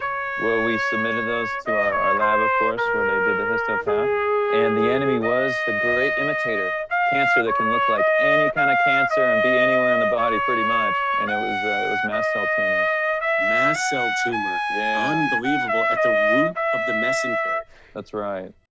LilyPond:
\new Staff \with { instrumentName = "trumpet" } { \time 4/4 \tempo 4 = 109 cis''2. dis''8 cis''8 | c''4 ais'2 gis'4~ | gis'4. dis''2~ dis''8~ | dis''8 f''4 cis''4 dis''4 f''8~ |
f''8 dis''2 cis''4.~ | cis''8 fis''4. dis''2 | e''4 fis''4 gis''2 | fis''8 e''8 dis''4 e''2 | }